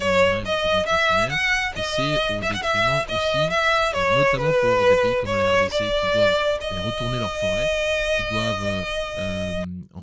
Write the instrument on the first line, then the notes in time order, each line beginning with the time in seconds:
violin
0.00 C#5
0.45 D#5
0.86 E5
1.29 F#5
1.75 D#5
2.41 E5
2.53 F#5
2.62 E5
3.08 D#5
3.50 E5
3.93 C#5
4.37 B4
5.25 C#5
5.71 D5
6.60 D#5